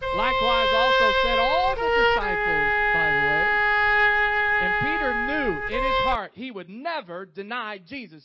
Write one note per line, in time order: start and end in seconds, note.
0.01 1.76 C5
1.76 2.20 A#4
2.21 5.72 G#4
5.72 6.15 C5